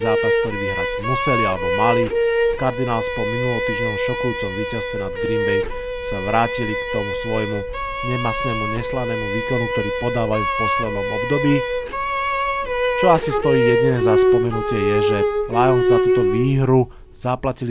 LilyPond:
\new Staff \with { instrumentName = "viola" } { \time 4/4 \tempo 4 = 116 ais'4 b'4 cis''4 b'4 | ais'4 b'2.~ | b'2 ais'4 b'4~ | b'2. cis''4~ |
cis''4 b'2. | cis''4 b'2 cis''4~ | cis''8 b'4 ais'16 gis'16 ais'4 fis'4 | gis'2 fis'2 | }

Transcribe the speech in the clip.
zápas, ktorý vyhrať museli alebo mali. Cardinals po minulotýždňovom šokujúcom víťazstve nad Green Bay sa vrátili k tomu svojmu nemasnému, neslanému výkonu, ktorý podávajú v poslednom období. Čo asi stojí jediné za spomenutie je, že Lions za túto výhru zaplatili